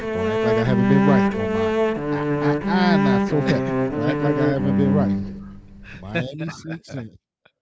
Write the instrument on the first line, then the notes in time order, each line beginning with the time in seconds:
cello
0.00 A3
0.66 G3
1.32 A3
1.95 D3
2.62 G3
3.30 C3
3.90 D3
4.57 G2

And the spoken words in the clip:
Don't act like I haven't been right on my I I, I not so fast. Don't act like I haven't been right. Miami sneaks in,